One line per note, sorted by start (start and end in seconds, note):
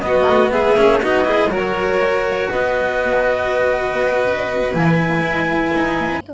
0.00 0.27 B3
0.00 0.76 B3
0.00 0.52 F#4
0.00 0.50 D#5
0.27 0.52 A3
0.51 0.76 G#3
0.51 1.01 G#4
0.51 1.00 E5
0.76 1.01 A#3
0.76 1.01 C#4
1.01 1.48 B3
1.01 1.25 D#4
1.01 1.26 F#4
1.01 1.51 D#5
1.25 1.49 E4
1.25 1.51 G#4
1.48 2.47 F#3
1.48 4.72 F#4
1.48 2.50 A#4
1.48 2.50 C#5
2.51 4.74 B3
2.51 6.21 B4
2.51 4.74 D#5
4.73 5.21 E3
4.73 6.21 E4
4.73 6.21 G#5
5.21 5.71 E4
5.74 6.21 D#4